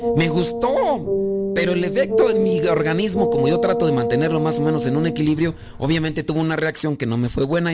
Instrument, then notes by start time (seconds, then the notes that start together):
tuba
0.00 A#3
1.04 G3
2.08 A3
3.15 A#3